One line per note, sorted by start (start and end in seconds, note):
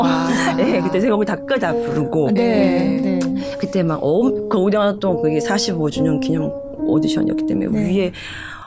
0.00 0.85 C4
0.85 1.67 C#4
1.67 2.52 A#3
2.54 3.38 C4
3.38 4.19 C#4
4.19 5.04 G#3
5.07 5.92 A#3
5.95 6.35 C4
6.35 6.78 C#4
6.78 7.62 D#4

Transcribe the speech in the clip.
어머. 네, 그때 세 곡을 다까지 다 부르고. 네. 네. 그때 막, 엄, 거기다가 또 그게 45주년 기념 오디션이었기 때문에 네. 위에